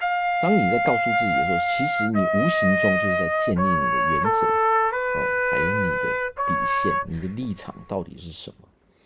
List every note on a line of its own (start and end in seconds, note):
0.00 2.12 F5
2.14 3.55 D#5
3.56 4.24 C#5
4.24 4.92 A4
4.92 6.33 B4
6.37 7.07 C#5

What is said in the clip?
当你在告诉自己的时候，其实你无形中就是在建立你的原则哦，还有你的底线，你的立场到底是什么？